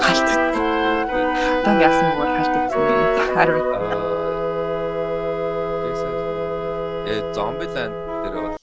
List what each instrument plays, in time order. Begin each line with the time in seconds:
0.00 bassoon C4, clarinet E4, oboe G4, flute E5
0.28 bassoon B3
0.52 bassoon A3, oboe C5, flute F#5
1.07 bassoon B3, clarinet D#4, oboe B4
1.61 bassoon E3, clarinet E4, flute G5
2.15 bassoon B3, clarinet D#4, flute F#5
2.68 bassoon A#3, clarinet F#4, oboe C#5, flute E5
3.24 bassoon B3, oboe B4, flute D#5
3.76 bassoon E3, clarinet G#4, flute E5
8.06 bassoon E4
8.32 bassoon D#4